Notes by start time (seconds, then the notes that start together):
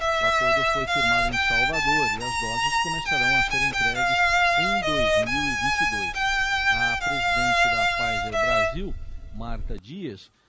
0.00 E5
0.86 F5
1.32 G5
1.73 A5
2.20 A#5
3.05 G5
3.50 G#5
3.73 G5
3.95 F5
4.82 D#5
5.26 G#5
6.14 G5
7.00 F5
8.32 E5